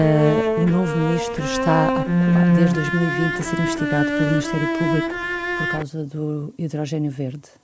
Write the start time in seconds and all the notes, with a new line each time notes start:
0.00 A3
0.69 A#3
1.39 C4
2.06 F3
2.73 F4
3.44 E4
3.77 D4
4.43 E4
5.10 F4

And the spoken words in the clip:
o novo ministro está, a, desde 2020, a ser investigado pelo Ministério Público por causa do hidrogênio verde?